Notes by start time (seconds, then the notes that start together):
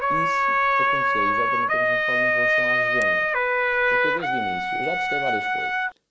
0.00 C#5
1.68 D#5
3.34 B4
4.21 F#5